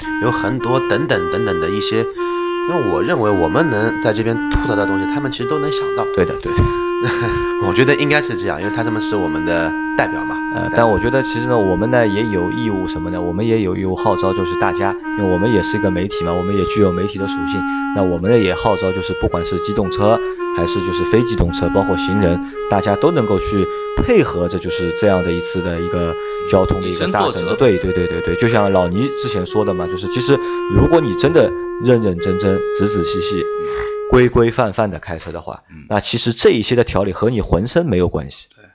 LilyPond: \new Staff \with { instrumentName = "clarinet" } { \time 4/4 \tempo 4 = 56 dis'8 f'8 g'4 f'4 dis'4 | d'4 g'4 f'2 | dis'1~ | dis'4 f'4 dis'4 gis'4 |
cis'4 ais'4 gis'8 fis'8 f'4 | cis'4 gis'2 ais'4 | gis'4. ais'16 b'16 ais'4 gis'8 fis'8 | f'2 gis'2 | }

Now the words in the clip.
有很多等等等等的一些。因为我认为我们能在这边吐槽的东西，他们其实都能想到。对的，对的，我觉得应该是这样，因为他这么是我们的代表嘛。呃，但我觉得其实呢，我们呢也有义务什么呢？我们也有义务号召，就是大家，因为我们也是一个媒体嘛，我们也具有媒体的属性。那我们呢也号召，就是不管是机动车。还是就是非机动车，包括行人，大家都能够去配合着，就是这样的一次的一个交通的一个大整。对对对对对，就像老倪之前说的嘛，就是其实如果你真的认认真真、仔仔细细、规规范范的开车的话，那其实这一些的条例和你浑身没有关系，